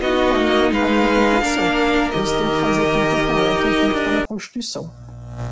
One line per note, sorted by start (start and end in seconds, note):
0.00 0.35 B3
0.00 1.41 D#4
0.00 0.72 F#4
0.00 0.71 D#5
0.35 0.71 A#3
0.72 1.42 G#3
0.72 1.43 B4
0.72 2.11 F5
1.41 2.12 A#3
1.41 2.12 D4
1.41 4.25 A#4
2.11 3.55 D#3
2.11 4.24 G4
2.11 4.22 D#5
3.55 3.91 D#4
3.93 4.25 D4